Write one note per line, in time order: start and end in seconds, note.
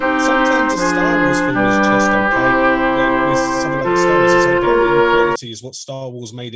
0.00 0.75 C4
0.00 0.75 D#4
0.00 0.76 G4
0.00 1.53 C5
0.75 1.52 F3
0.75 2.29 D4
0.75 1.53 G#4
1.53 2.31 G3
1.53 3.84 G4
1.53 2.30 B4
2.30 3.83 C3
2.30 3.82 E4
2.30 4.60 C5
3.82 4.60 F3
3.82 5.36 F4
3.82 4.61 A4
4.60 5.36 A#3
4.60 5.36 A#4
4.60 5.36 C#5